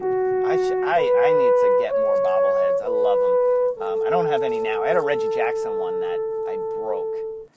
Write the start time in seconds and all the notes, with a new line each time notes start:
0.00 F#4
0.96 B4
1.88 C#5
2.83 B4
3.76 A4